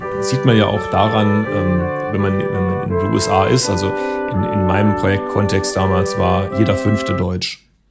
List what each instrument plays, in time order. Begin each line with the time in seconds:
0.00 tuba G3, trombone G4, horn B4, trumpet D5
0.71 tuba F#3, horn A4, trombone A4
1.09 horn B4
1.43 tuba D3, trombone G4, horn C5
1.78 trombone F#4
2.17 tuba G3, trombone G4, horn B4
2.52 trombone F#4
2.88 tuba A3, trombone E4, horn A4, trumpet C5
3.61 tuba B3, trombone D4, horn G4, trumpet B4
3.98 tuba C4
4.34 tuba D4, horn F#4, trumpet A4
5.04 tuba B3, horn G4, trumpet D5
5.75 tuba G3, trombone G4, horn B4
6.48 tuba C4, horn C5, trumpet E5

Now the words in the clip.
sieht man ja auch daran, ähm, wenn man, wenn man in den USA ist. Also in, in meinem Projektkontext damals war jeder fünfte Deutsch.